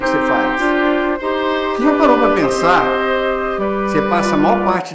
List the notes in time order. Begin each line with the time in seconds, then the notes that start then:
0.00 C4 D#4 G4 C5
0.58 D4 F4
1.19 D#4 G4 C5
1.79 D4 B4 D5
2.40 C4 C5 D#5
3.57 G3 B4 D5
4.20 F4